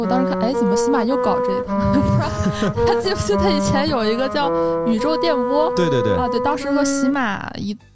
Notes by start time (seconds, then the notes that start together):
0.02 F#3
0.51 A#3
1.08 B3
1.67 G3
2.21 G#3
2.74 A#3
3.03 G#3
3.30 G3
3.85 G#3
4.39 E3
4.96 B3
6.58 C#4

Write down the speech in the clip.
我当时看，哎，怎么喜马又搞这一套？不知道他记不记得以前有一个叫宇宙电波？对对对，啊，对，当时和喜马移